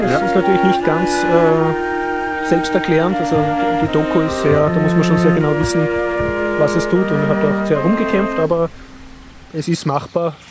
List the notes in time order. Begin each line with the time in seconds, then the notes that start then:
0.00 C#4 F4 G#4 F5
0.20 A#4
0.42 G5
0.79 D4 B4 G#5
1.54 D#4 A#4 G5
2.33 D#4
3.09 A#3 D4 F5
3.85 C4 D#4 D#5
4.26 G4
4.64 F3 F4 A4
5.39 A#3 A#4 D5
6.19 G#3
6.93 G3 A#3 D#5
7.72 A3 C4 C5